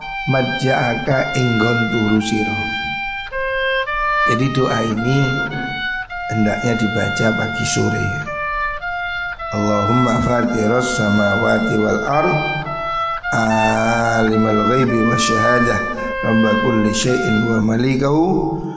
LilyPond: \new Staff \with { instrumentName = "oboe" } { \time 4/4 \tempo 4 = 109 g''2 f''2 | g''2 c''4 d''4 | dis''4 f''4 fis''4 f''4~ | f''2. d''4 |
f''4 e''2 f''4~ | f''2 g''4 e''4 | f''8 a''8 g''8 f''8 e''4 d''4~ | d''4 c''2 f''4 | }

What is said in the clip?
Majja'aka inggon turu siro. Jadi doa ini hendaknya dibaca pagi sore Allahumma fatiras samawati wal ard alimul ghaibi wa syahadah rabba kulli syai'in wa malikahu